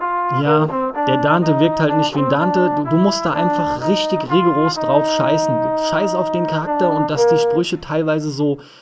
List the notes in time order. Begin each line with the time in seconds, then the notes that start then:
0.00 F4
0.45 A#3
0.70 C4
0.95 D4
1.41 D#4
1.87 D4
2.16 C4
2.37 D4
2.84 E4
3.32 D4
3.80 D#4
4.29 F4
4.75 D#4
6.64 D4
7.15 A#3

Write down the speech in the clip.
ja, der Dante wirkt halt nicht wie ein Dante. Du, du musst da einfach richtig rigoros drauf scheißen. Scheiß auf den Charakter und dass die Sprüche teilweise so